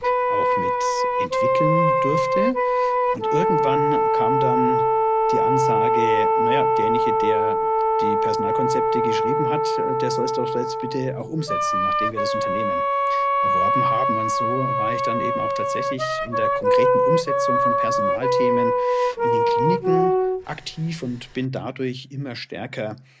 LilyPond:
\new Staff \with { instrumentName = "saxophone" } { \time 4/4 \tempo 4 = 94 b'2 c''2 | b'4 a'2.~ | a'1~ | a'1~ |
a'2 d''4 cis''4~ | cis''1~ | cis''4 dis''8 cis''8 b'4 cis''4~ | cis''8 b'4. ais'4 fis'4 | }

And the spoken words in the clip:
auch mit entwickeln durfte. Und irgendwann kam dann die Ansage, naja, derjenige, der die Personalkonzepte geschrieben hat, der soll es doch jetzt bitte auch umsetzen, nachdem wir das Unternehmen erworben haben. Und so war ich dann eben auch tatsächlich in der konkreten Umsetzung von Personalthemen in den Kliniken aktiv und bin dadurch immer stärker